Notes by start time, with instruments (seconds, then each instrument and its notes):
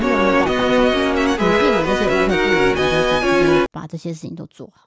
0.00 cello A#3, viola C#4, violin F#4 C#5
0.46 viola B3, cello B3, violin D#5
0.92 cello A#3, viola C#4
1.16 violin E5
1.26 violin F#5
1.37 cello G#3, viola G#4, violin B4 E5
1.61 cello A#3
1.84 cello B3, viola F#4, violin D#5
2.08 cello C#4, violin E5
2.29 cello D#4, violin A#4 F#5
2.54 cello C#4
2.75 cello B3, violin D#5 G#5
3.21 cello C#4, viola F4, violin C#5
3.46 violin B4